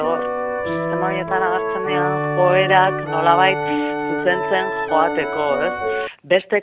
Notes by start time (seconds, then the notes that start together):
0.00 B3 F#4 B4 D5
0.65 E3 E4
1.25 A3 A4 C#5
1.82 D3 F#4 D5
2.44 F#4
3.05 D4 A4 F#5
3.67 D4
4.27 C#4 E4 A5
4.87 D4 F#5
5.18 C#4 E4
5.49 B3 F#4 D5
5.79 A3 C#5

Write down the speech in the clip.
hor, sistema horietan agertzen dian joerak nolabait zuzentzen joateko, ez? Beste